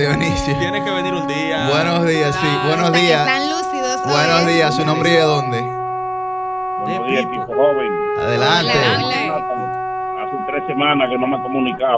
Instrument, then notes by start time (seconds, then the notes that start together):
trombone
0.00 C#4
2.12 F#4
7.51 G#4
8.59 F#4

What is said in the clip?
Dionisio. Tiene que venir un día. Buenos días, sí, buenos días. Están lúcidos. Buenos días, ¿su nombre y de dónde? Buenos días, equipo joven. Adelante hace tres semanas que no me comunicaba,